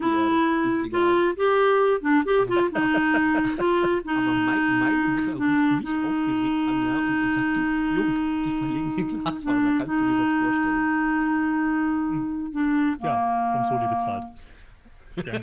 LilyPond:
\new Staff \with { instrumentName = "clarinet" } { \time 4/4 \tempo 4 = 134 e'2 f'4 g'4~ | g'8 d'8 g'8 f'8 dis'2 | f'4 dis'2. | d'4 dis'2.~ |
dis'1~ | dis'4 d'4 dis'2~ | dis'1 | d'4 ais2. | }